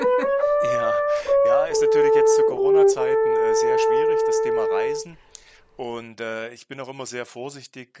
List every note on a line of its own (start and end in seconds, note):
0.00 0.21 B4
0.21 0.40 C#5
0.40 1.24 D5
1.25 1.67 C#5
1.70 2.54 A4
2.55 2.96 G4
2.96 5.08 A4